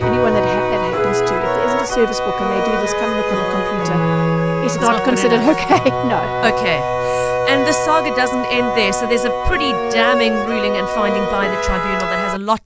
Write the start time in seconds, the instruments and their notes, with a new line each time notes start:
0.00 double bass B2, trombone D#4, violin F#4 B4
0.92 double bass B3, trombone E4, violin G#4
1.40 violin A#4 C#5
1.89 trombone F#4, violin B4 D#5
2.38 double bass A#3
2.84 double bass G#3, trombone G#4
3.34 double bass F#3
3.80 double bass E3, violin C#5
4.75 double bass F#3, trombone F#4, violin A#4
5.70 double bass B2, violin B4 D#5
8.57 double bass B3
9.51 double bass A#3, violin C#5
10.47 double bass B3, violin B4 D#5
10.93 double bass A#3
11.40 double bass G#3, trombone G#4, violin E5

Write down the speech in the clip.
Anyone that ha- that happens to, if there isn't a service book and they do this, come and look on the computer. It's, It's not, not considered okay. No. Okay. And the saga doesn't end there. So there's a pretty damning ruling and finding by the tribunal that has a lot